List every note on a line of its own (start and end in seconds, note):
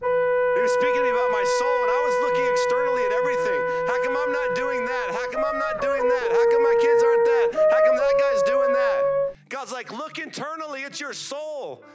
0.01 5.34 B4
5.34 5.78 D#5
5.79 5.98 C#5
5.98 6.20 B4
6.21 7.55 A#4
7.55 7.98 D#5
7.98 9.32 C#5